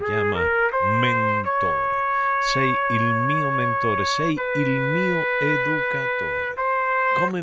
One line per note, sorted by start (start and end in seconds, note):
0.00 0.34 G#4
0.34 0.71 A#4
0.72 1.44 C5
1.44 4.36 C#5
4.36 6.56 B4
6.57 7.30 C5